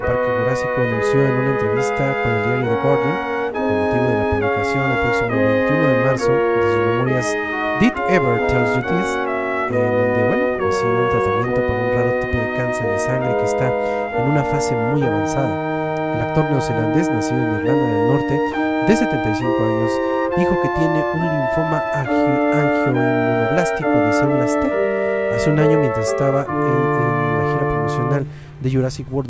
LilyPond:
<<
  \new Staff \with { instrumentName = "trumpet" } { \time 4/4 \tempo 4 = 68 dis''2 f''4 fis''4 | gis''4 f''4 dis''4 cis''4 | dis''4 f''4 fis''8 e''8 dis''4 | cis''4 dis''2 f''4~ |
f''4 g''2. | ais''4 g''4 ais''4 a''4~ | a''4 f''4 g''4 f''8 e''8~ | e''2 d''2 | }
  \new Staff \with { instrumentName = "horn" } { \time 4/4 b'2. ais'4 | gis'4. ais'8 c''4 f'4 | dis'4 gis'4 fis'2~ | fis'2. b'4 |
ais'1~ | ais'2 c''4. d''8 | e''4 d''4 e''4 d''4~ | d''4 cis''4 a'2 | }
  \new Staff \with { instrumentName = "trombone" } { \time 4/4 fis'4 gis'2 cis'4 | dis'4 cis'4 gis'4 ais'4 | gis'8 fis'8 f'8 dis'8 cis'4 b4 | ais4 b4 dis'2 |
d'4 dis'2. | ais4 dis'4 g'4 f'4 | e'4 a'4 ais'4 a'4 | ais'4 a'8 g'8 f'2 | }
  \new Staff \with { instrumentName = "tuba" } { \time 4/4 b4 gis2 ais4 | c'4 cis'4 c'4 ais4 | gis4 cis'8 b8 ais4 b4 | fis4 b4. ais8 gis4 |
ais4 dis2 dis'4 | d'4 dis'4 e'4 f'4 | cis'4 d'4. cis'8 d'4 | g4 a4 d2 | }
>>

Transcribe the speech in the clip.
Parque Jurásico anunció en una entrevista con el diario The Guardian con motivo de la publicación el próximo 21 de marzo de sus memorias Did Ever Tells You This, en donde, bueno, recibe un tratamiento para un raro tipo de cáncer de sangre que está en una fase muy avanzada. El actor neozelandés, nacido en Irlanda del Norte, de 75 años, dijo que tiene un linfoma angio- angioinmunoblástico de células T. Hace un año, mientras estaba en, en la gira promocional de Jurassic World